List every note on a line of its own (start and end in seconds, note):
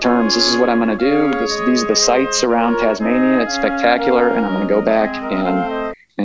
0.00 0.98 C#3
0.00 1.00 F4
0.00 0.99 G#4
0.00 0.98 C#5
0.98 1.47 C#4
0.98 2.44 G#4
0.98 2.00 C#5
0.98 1.47 F5
1.48 2.46 G#3
1.48 2.47 D#5
2.00 2.48 C5
2.44 2.95 A#3
2.44 2.93 F4
2.44 2.97 A#4
2.44 2.99 C#5
2.98 3.47 C4
2.98 3.46 D#4
2.98 3.97 G#4
2.98 3.45 D#5
3.45 4.95 C#4
3.45 3.96 C#4
3.45 4.44 F5
3.97 4.46 A#3
3.97 4.96 A#4
4.46 4.95 F#3
4.46 5.44 D#5
4.97 5.42 G#3
4.97 5.94 C4
4.97 5.21 G#4
5.22 5.44 A#4
5.42 5.92 A3
5.42 5.93 C5
5.42 5.68 F5
5.68 5.93 D#5